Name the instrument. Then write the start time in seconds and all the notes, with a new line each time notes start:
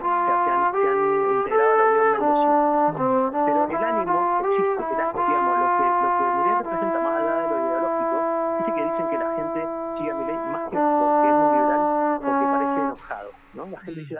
trombone
0.00 F4
0.73 G4
1.50 A4
2.19 D4
2.97 C4
3.31 D4
3.71 E4
4.06 F4
4.42 G4
4.78 E4
5.16 F4
6.64 E4
10.74 D4
12.21 C#4